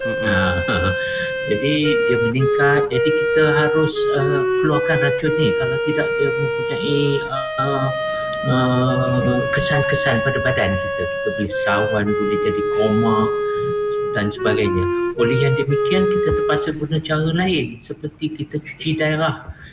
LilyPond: \new Staff \with { instrumentName = "clarinet" } { \time 4/4 \tempo 4 = 115 c''2.~ c''8 ais'8~ | ais'8 gis'4 ais'2 gis'8 | fis'4 b'4 ais'2~ | ais'2 dis''2~ |
dis''4 cis''2.~ | cis''2 c''4 gis'4~ | gis'2.~ gis'8 fis'8 | f'4 ais'4 gis'2 | }